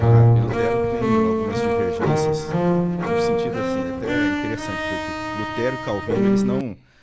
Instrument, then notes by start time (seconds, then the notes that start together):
double bass
0.00 A#2
0.52 A#3
1.01 A3
1.51 A#3
2.05 D#3
2.52 F3
3.05 A#3
3.53 C4
4.07 D4
4.57 D#4
6.13 G3